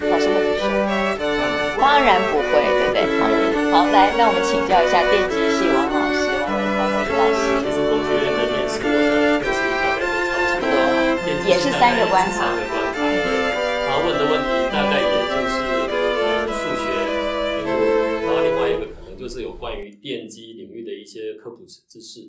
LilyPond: <<
  \new Staff \with { instrumentName = "violin" } { \time 4/4 \tempo 4 = 102 d''4. e''8 fis''4 e''4 | d''4 e''4 fis''2 | d''4 e''4 fis''4 e''4~ | e''4 d''2 f''4 |
g''4 a''4 g''4 a''4~ | a''2 f''2 | e''4 d''4 e''4 d''4 | e''4 d''4 c''4 b'4 | }
  \new Staff \with { instrumentName = "violin" } { \time 4/4 a'4 b'8 cis''8 d''4 cis''4 | b'4 a'4. b'8 cis''4 | b'4 a'8 g'8 fis'4 b'4 | a'8 g'8 fis'2 a'4 |
c''1~ | c''2 d''2~ | d''8 c''8 b'8 d''8. c''8. gis'8 a'8 | b'2 a'4. gis'8 | }
  \new Staff \with { instrumentName = "cello" } { \time 4/4 fis'4 g'4 a'4. g'8 | fis'4 e'4 d'4 cis'4 | fis'4 e'4 d'2 | cis'4 a2 d'4 |
g'4 f'4 e'4 f'4~ | f'4. g'8 a'4 g'4~ | g'2. f'4 | e'1 | }
  \new Staff \with { instrumentName = "bassoon" } { \time 4/4 d'4 g4 d4 a4 | b4 cis'4 d'4 ais4 | b4 cis'4 d'4 g4 | a4 d2 d'4 |
e'4 f'4 c'4 f4~ | f4 f'8 e'8 d'8 c'8 b4 | c'4 g8 b8 c'4 b8 a8 | gis2 a4 e4 | }
>>